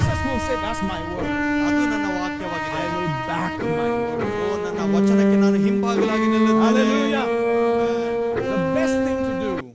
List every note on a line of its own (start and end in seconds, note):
0.00 1.18 D#4
1.21 2.39 D4
2.39 3.59 D#4
3.61 4.21 A#3
4.22 4.78 G#3
4.78 5.98 G3
6.01 7.18 A3
7.18 8.38 A#3
8.39 9.59 C4